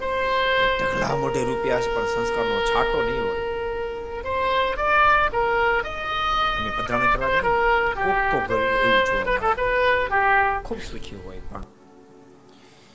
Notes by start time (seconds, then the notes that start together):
0.00 C5
1.08 A#4
4.23 C5
4.76 D5
5.32 A#4
5.83 D#5
6.90 D5
7.20 C5
7.42 A#4
7.95 G4
8.49 C5
9.25 B4
9.41 A4
9.57 B4
10.10 G4